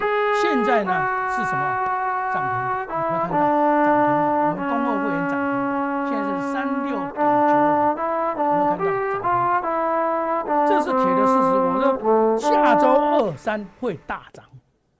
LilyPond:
\new Staff \with { instrumentName = "trombone" } { \time 4/4 \tempo 4 = 145 gis'2 fis'2~ | fis'2. e'4 | d'2. cis'4~ | cis'1~ |
cis'4~ cis'16 d'2 e'8.~ | e'16 d'4 g'4 f'4 e'8.~ | e'4~ e'16 d'4 c'4.~ c'16~ | c'4 a4 d'2 | }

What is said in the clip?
现在呢是什么？涨停板有没有看到涨停板？我们公二会员涨停板现在是三六点九五，有没有看到涨停板？这是铁的事实。我说下周二三会大涨，